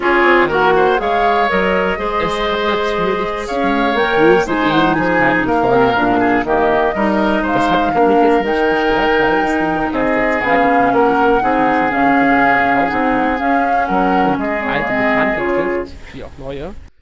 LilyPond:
<<
  \new Staff \with { instrumentName = "flute" } { \time 4/4 \tempo 4 = 121 cis''4 fis''4 f''4 dis''4~ | dis''2. f''4 | g''4 gis''8 fis''8 gis''4 f''4~ | f''4 dis''2 f''4~ |
f''4 g''2. | dis''4 f''4 fis''2 | f''2 fis''4 f''4 | fis''4 dis''8 cis''8 dis''4 cis''4 | }
  \new Staff \with { instrumentName = "oboe" } { \time 4/4 gis'4 ais'8 c''8 cis''2 | c''2. cis''4~ | cis''4 c''4 gis'4 ais'4~ | ais'8 gis'8 g'4 ais'4 c''4 |
ais'1 | gis'2 ais'4 gis'4~ | gis'1 | ais'4 gis'2. | }
  \new Staff \with { instrumentName = "clarinet" } { \time 4/4 f'4 fis'4 gis'4 ais'4 | gis'1 | ais'4 dis'2~ dis'8 c'8 | d'4 ais4 dis'2 |
d'4 dis'2.~ | dis'4 cis'2 dis'4 | cis'2 dis'4 cis'4~ | cis'4. c'16 ais16 c'4 f'4 | }
  \new Staff \with { instrumentName = "bassoon" } { \time 4/4 cis'8 c'8 ais4 gis4 fis4 | gis2. cis'4 | ais4 gis4 f4 ais4 | ais,4 dis4 g4 gis4 |
ais4 dis2 dis'4 | c'4 b4 ais4 c'4 | cis'2 c'4 cis'4 | fis4 gis2 cis4 | }
>>